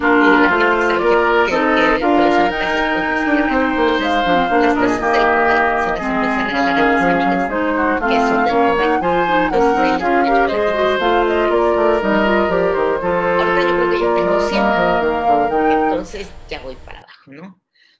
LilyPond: <<
  \new Staff \with { instrumentName = "flute" } { \time 4/4 \tempo 4 = 120 ais'4 c''4 d''4 dis''4 | f''4 g''2. | f''4. dis''2~ dis''8~ | dis''4 f''2 c''4 |
f''4. fis''8 gis''4 fis''4 | f''4 dis''4 f''8 dis''8 d''4 | dis''4 d''8 c''2~ c''8 | d''4 dis''4 f''4 g''4 | }
  \new Staff \with { instrumentName = "oboe" } { \time 4/4 f'2 ais'4 a'4 | ais'2. c''4~ | c''4. ais'16 gis'16 g'2 | gis'2.~ gis'8 fis'8 |
f'4 cis''4 c''4 ais'4 | gis'8 ais'8 c''2 ais'4~ | ais'2 a'2 | ais'1 | }
  \new Staff \with { instrumentName = "clarinet" } { \time 4/4 d'4 f'2 dis'4 | f'4 dis'2.~ | dis'8 d'16 c'16 d'4 ais2 | c'4 cis'2 dis'4 |
c'4 cis'8 dis'8 f'8 dis'8 cis'8 dis'8 | f'8 g'8 gis'8 fis'8 f'2 | dis'8 f'8 g'4 f'2~ | f'4 ais2 dis'4 | }
  \new Staff \with { instrumentName = "bassoon" } { \time 4/4 ais4 a4 ais4 c'4 | d'4 dis'4. d'8 c'8 ais8 | gis8 f8 ais8 ais,8 dis2 | gis4 cis8 dis8 f8 fis8 gis4 |
a4 ais4 f4 ais8 c'8 | cis'4 gis4 a4 ais8 a8 | g4 f8 dis8 f2 | ais8 gis8 g8 f8 dis8 d8 dis4 | }
>>